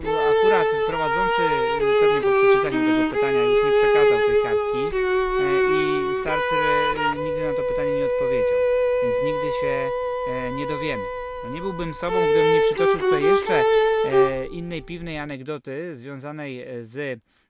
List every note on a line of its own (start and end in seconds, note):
0.04 0.92 A4
0.92 1.80 A#4
1.80 2.22 G#4
2.22 2.67 G4
2.71 3.13 D#4
3.13 4.92 G#4
4.92 6.26 F#4
6.28 6.95 B4
6.95 7.16 A#4
7.16 12.07 B4
12.07 12.74 A4
12.77 12.99 G4
13.00 13.20 F#4
13.20 13.43 G4
13.45 14.10 A4
14.10 14.33 G4